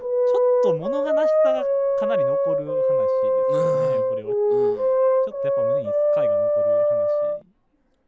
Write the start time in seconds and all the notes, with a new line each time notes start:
0.00 B4
0.81 C#5
1.06 D#5
1.58 C#5
2.65 C5
4.24 G#4
4.75 C5
5.30 C#5
5.84 D5